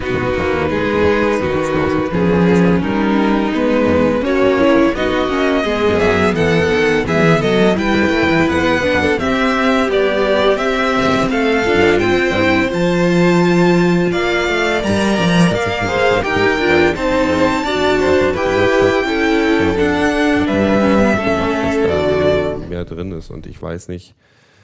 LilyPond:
<<
  \new Staff \with { instrumentName = "violin" } { \time 4/4 \tempo 4 = 85 b'1 | ais'4 b'4 cis''4 dis''4~ | dis''8 e''8 fis''4 e''8 dis''8 g''4 | fis''4 e''4 d''4 e''4 |
f''4 g''4 a''2 | f''4 ais''4 f''4 g''4 | a''2 g''2 | fis''4 e''2 d''4 | }
  \new Staff \with { instrumentName = "violin" } { \time 4/4 fis'4 gis'4 fis'4 gis'4 | dis'2 cis'4 fis'4 | gis'4 a'4 gis'8 a'8 b'4~ | b'8. a'16 g'2. |
a'4 c''2. | d''2~ d''8 c''8 ais'4 | c''4 d''8 c''8 b'4 a'4~ | a'4 b'4 a'2 | }
  \new Staff \with { instrumentName = "viola" } { \time 4/4 dis'2. cis'4~ | cis'4 b4 fis'8 e'8 dis'8 cis'8 | b2. e'4~ | e'8 d'8 c'4 g4 c'4~ |
c'8 f'4 e'8 f'2~ | f'4 ais'4. gis'8 g'8 f'8 | dis'4 fis'4 g'4 e'4 | d'4. cis'16 b16 cis'4 fis'4 | }
  \new Staff \with { instrumentName = "cello" } { \time 4/4 b8 ais8 gis4 dis4 f4 | g4 gis4 ais4 b8 ais8 | gis8 fis8 e8 dis8 e8 fis8 g8 a16 e16 | b4 c'4 b4 c'4 |
a8 d'8 c'4 f2 | ais8 a8 g8 f8 ais4 dis'8 d'8 | c'4 d'4 e'4 cis'4 | d'4 g4 a4 d4 | }
>>